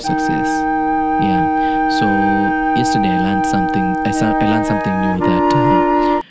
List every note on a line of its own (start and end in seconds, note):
0.00 4.13 D#3
0.00 5.18 D#4
0.00 6.21 A#4
0.00 4.64 G5
4.13 5.16 D#4
4.64 5.16 G#5
5.18 6.21 D4
5.18 6.21 F4
5.18 6.21 A#5